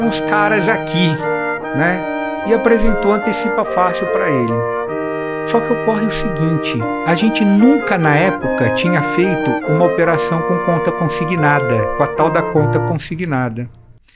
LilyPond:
<<
  \new Staff \with { instrumentName = "trumpet" } { \time 4/4 \tempo 4 = 148 g''2. f''4 | g''2. f''4~ | f''4 dis''2 d''4 | dis''1~ |
dis''8. f''4 g''4 f''4 g''16~ | g''8. gis''4 f''4 g''4 f''16~ | f''16 dis''8 d''2.~ d''16 | f''4 d''4 c''4 ais'4 | }
  \new Staff \with { instrumentName = "horn" } { \time 4/4 ais'1~ | ais'2 c''2 | ais'4 c''2 ais'4~ | ais'1~ |
ais'2~ ais'8. d''8 c''8 ais'16~ | ais'8. c''4. ais'4. c''16~ | c''8. ais'2.~ ais'16 | c''4. ais'4 a'8 f'4 | }
  \new Staff \with { instrumentName = "trombone" } { \time 4/4 dis'2. d'4 | dis'1 | d'4 g'4 f'2 | g'1~ |
g'8. f'4 dis'4 ais'8 gis'8 g'16~ | g'16 f'8 dis'4 f'4 dis'8 d'8 c'16~ | c'8. f'2.~ f'16~ | f'2 dis'4 d'4 | }
  \new Staff \with { instrumentName = "tuba" } { \time 4/4 dis2. ais4 | dis'4 d'4 c'4 gis4 | ais2 a4 ais4 | dis2.~ dis8. dis'16~ |
dis'8. d'4 dis'4 ais4 dis'16~ | dis'16 d'8 c'4 d'4 dis'4 a16~ | a8. ais2.~ ais16 | a4 ais4 f4 ais,4 | }
>>